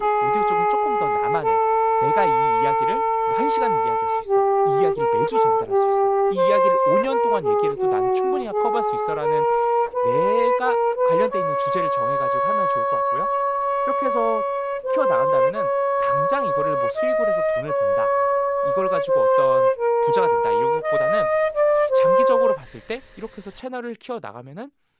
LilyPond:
\new Staff \with { instrumentName = "saxophone" } { \time 4/4 \tempo 4 = 85 gis'2 a'2~ | a'2 g'4 ais'8 a'8 | g'4 c''4 ais'8 gis'8 fis'4 | gis'4 ais'4 b'4 ais'8 b'8 |
cis''1~ | cis''4 c''4 cis''2 | dis''4 cis''2 c''4 | ais'4. dis''4 d''8 c''4 | }